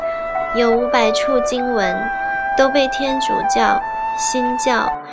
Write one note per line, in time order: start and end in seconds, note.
0.00 0.76 E5
0.77 1.53 D5
1.55 3.06 G5
3.06 3.42 A5
3.42 3.80 G5
3.80 4.94 A5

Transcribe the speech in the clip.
有五百处经文都被天主教、新教、